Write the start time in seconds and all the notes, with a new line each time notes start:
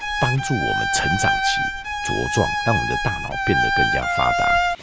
0.00 G#5
0.37 G5
1.84 G#5
3.31 G5
4.02 F5